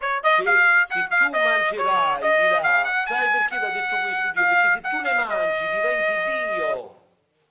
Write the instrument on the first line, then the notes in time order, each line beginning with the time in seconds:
trumpet
0.01 C#5
0.23 D#5
0.45 F5
0.90 F#5
1.10 F5
1.33 D#5
1.77 C#5
2.21 D#5
2.63 F5
2.84 F#5
3.06 G#5
3.50 F#5
4.35 F5
4.83 F#5
5.04 F5
5.29 D#5